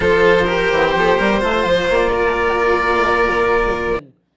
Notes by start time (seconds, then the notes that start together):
0.00 F3 F4 A4 C5
0.44 G4 A#4
0.72 E3
0.94 F3 A4
1.17 G3 A#4
1.39 A3 F4 C5
1.64 F3
1.90 A#3 D5
2.12 A#4